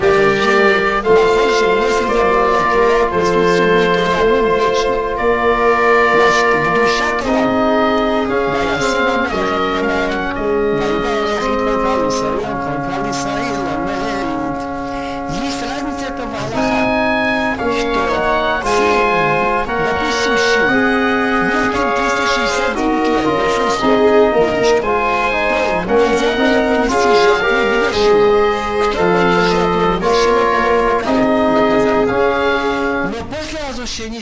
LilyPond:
<<
  \new Staff \with { instrumentName = "oboe" } { \time 4/4 \tempo 4 = 58 d''4 f''4 d''4 c''4~ | c''4 d''2 dis''4 | f''4 dis''8 f''16 fis''16 dis''2 | f''1 |
gis''4 f''8 fis''8 gis''4 fis''4~ | fis''4 f''4 dis''2 | gis''4 fis''4 f''4 dis''4 | f''8 dis''8 cis''4 dis''4 f''4 | }
  \new Staff \with { instrumentName = "viola" } { \time 4/4 ais'4 c''4. ais'8 a'4 | c''4 ais'2 gis'4~ | gis'4 ais'4 gis'2~ | gis'1~ |
gis'4 cis''4 c''4 cis''4 | dis''4 cis''8. c''16 ais'4 gis'8 ais'8 | c''4 ais'4 gis'8 ais'8 c''4~ | c''4 ais'4 gis'2 | }
  \new Staff \with { instrumentName = "trombone" } { \time 4/4 g'4 f'2.~ | f'2. dis'4 | cis'8 c'8 cis'2 c'4 | cis'1 |
dis'4 cis'8 dis'8 f'4 ais'4 | gis'2 fis'8 f'8 dis'4 | f'8 dis'8 cis'8 dis'8 f'8 g'8 gis'4 | a'4 f'4 dis'4 cis'4 | }
  \new Staff \with { instrumentName = "tuba" } { \time 4/4 g4 a4 ais4 f4 | a4 ais2 c'4 | cis'4 fis4 gis2 | cis1 |
c'4 ais4 gis4 ais4 | c'4 cis'4 dis'8 cis'8 c'8 ais8 | gis4 ais8 c'8 cis'4 gis4 | f4 ais4 c'4 cis'4 | }
>>